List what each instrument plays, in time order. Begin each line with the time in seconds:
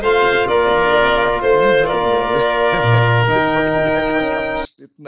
0.00 tuba A3, trombone F4, oboe C5, violin F5
0.47 tuba A#3, oboe A#4, violin D5
1.41 tuba A3, violin C5, oboe C5
1.85 oboe A#4, violin D5
1.92 tuba A#3
2.82 tuba A#2
3.27 tuba D#3, trombone D#4, violin G5
3.75 tuba D#4
4.20 tuba C#4